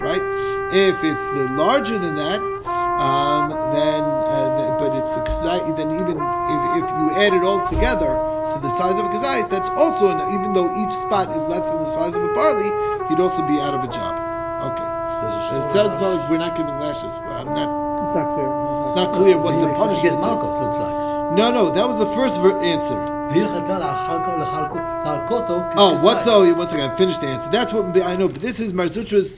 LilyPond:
\new Staff \with { instrumentName = "trombone" } { \time 4/4 \tempo 4 = 68 g'2. f'4 | dis'2. f'8. fis'16~ | fis'16 f'8 dis'4 f'4 fis'4~ fis'16~ | fis'8. dis'4 gis'4 fis'4 e'16~ |
e'2.~ e'8. d'16~ | d'1~ | d'2. fis'4 | e'1 | }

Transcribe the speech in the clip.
right? If it's the larger than that, um, then uh, the, but it's a kazai, then even if, if you add it all together to the size of a kazayis, that's also an, even though each spot is less than the size of a barley, he'd also be out of a job. Okay, Does it sounds slaughterhouse- like we're not giving lashes. Well, I'm not It's not clear. It's not not clear what the makes He gets punishment is. Malkos, looks like. No, no, that was the first ver- answer. Oh, what's the, oh, Once again, finished the answer. That's what I know, but this is Mar Zutra's